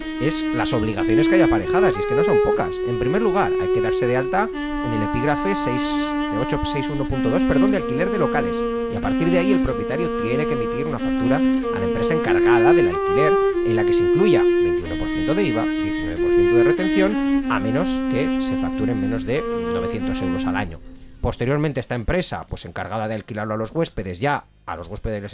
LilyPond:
\new Staff \with { instrumentName = "viola" } { \time 4/4 \tempo 4 = 93 dis'4. e'4 fis'8 gis'4 | fis'2. d'4~ | d'2. c'4 | ais2 c'4 ais4~ |
ais4 c'4 ais4 f'4 | g'4 f'2 dis'4~ | dis'4 f'4 dis'8 cis'8 c'4~ | c'2 ais4 c'4 | }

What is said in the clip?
es las obligaciones que hay aparejadas y es que no son pocas. En primer lugar, hay que darse de alta en el epígrafe 6 861.2, perdón, de alquiler de locales. Y a partir de ahí el propietario tiene que emitir una factura a la empresa encargada del alquiler en la que se incluya 21% de IVA, 19% de retención, a menos que se facturen menos de 900 euros al año. Posteriormente esta empresa, pues encargada de alquilarlo a los huéspedes, ya a los huéspedes les